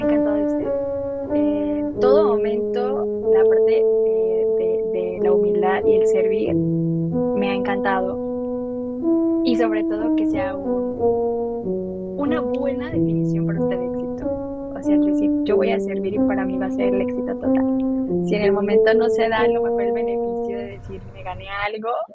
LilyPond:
\new Staff \with { instrumentName = "tuba" } { \time 4/4 \tempo 4 = 93 d'4 cis'4 d'4 gis4~ | gis4 a2. | gis4 a4 e4 b4~ | b2 e'4. dis'8 |
cis'8 b8 ais4 fis4 b4 | e4 b4 cis'4 d'4 | g4 c'4 b4 c'4 | f8 g8 a4 ais2 | }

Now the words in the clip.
ha encantado de usted. en todo momento, la parte eh, de, la humildad y el servir me ha encantado. Y sobre todo que sea un, una buena definición para usted de éxito. O sea, el decir, yo voy a servir y para mí va a ser el éxito total. Si en el momento no se da lo mejor el beneficio de decir, me gané algo,